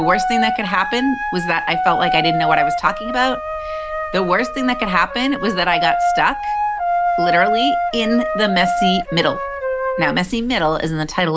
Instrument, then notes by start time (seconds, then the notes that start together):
flute
0.00 F#5
0.57 G#5
1.71 F#5
2.23 F5
2.83 D#5
5.08 C#5
5.66 F5
6.25 G#5
6.79 F5
7.90 D#5
8.47 F5
9.06 C#5
9.60 C5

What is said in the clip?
worst thing that could happen was that I felt like I didn't know what I was talking about. The worst thing that could happen was that I got stuck literally in the messy middle. Now, messy middle is in the title